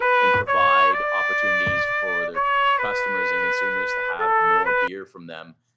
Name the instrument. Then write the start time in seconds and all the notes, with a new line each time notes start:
trumpet
0.00 B4
0.47 C#5
0.93 D5
2.34 C#5
2.78 B4
4.19 A4
4.65 B4